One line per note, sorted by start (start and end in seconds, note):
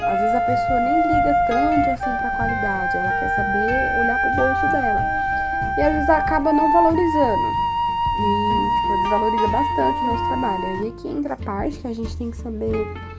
0.00 1.97 F5
1.99 6.42 G5
6.42 6.91 A5
6.93 10.83 A#5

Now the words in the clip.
Às vezes a pessoa nem liga tanto assim pra qualidade, ela quer saber olhar pro bolso dela. E às vezes acaba não valorizando e tipo, desvaloriza bastante o nosso trabalho. Aí aqui entra a parte que a gente tem que saber,